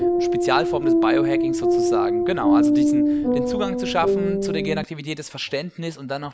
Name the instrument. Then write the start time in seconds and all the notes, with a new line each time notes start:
tuba
0.00 F4
0.81 E4
1.61 F4
2.41 D4
3.24 B3
4.01 G3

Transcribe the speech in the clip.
Spezialform des Biohackings sozusagen. Genau, also diesen, den Zugang zu schaffen zu der Genaktivität, das Verständnis und dann auch